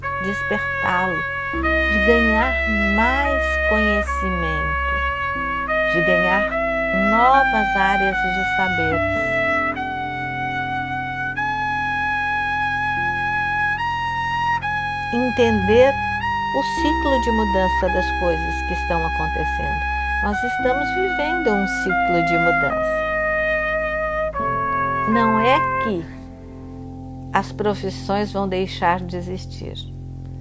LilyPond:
\new Staff \with { instrumentName = "trumpet" } { \time 4/4 \tempo 4 = 74 cis''2 dis''4 e''4 | dis''4 cis''2 dis''4 | e''4 g''4 fis''4 e''4 | fis''2 gis''2~ |
gis''4 ais''4 gis''2 | ais''2 gis''2~ | gis''4 fis''2 f''4 | dis''2 cis''4 c''4 | }